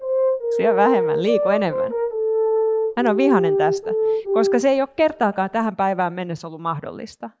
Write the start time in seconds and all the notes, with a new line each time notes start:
0.00 C5
0.40 A#4
1.25 D5
1.69 C5
1.90 A#4
2.10 A4
2.97 G4
3.83 A4
4.25 G4